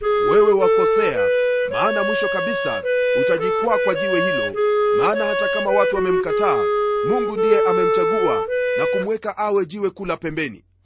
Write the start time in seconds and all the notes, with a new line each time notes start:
0.01 G#4
0.57 A4
1.13 B4
1.70 C#5
2.83 B4
3.39 A4
3.68 B4
3.95 C#5
4.53 G#4
5.11 C#5
5.67 B4
5.94 F#4
6.25 G#4
7.34 A4
8.47 B4